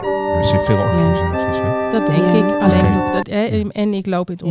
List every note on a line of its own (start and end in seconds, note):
0.00 1.29 G3
0.00 0.65 D4
0.00 1.30 D5
0.00 1.32 A#5
0.65 2.59 G4
1.30 1.95 C4
1.30 1.94 D#5
1.30 3.23 A5
1.95 3.23 D4
1.95 2.92 D5
2.61 3.23 F#4
2.94 3.23 C5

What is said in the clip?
Er zijn veel organisaties, hè? Dat denk Ja, ik. dat Alleen dat, eh, en ik loop in het Ja.